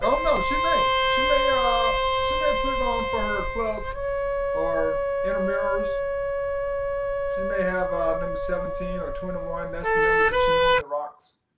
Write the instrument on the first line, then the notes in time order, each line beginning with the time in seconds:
oboe
0.01 C5
3.93 C#5
9.83 A4
10.31 B4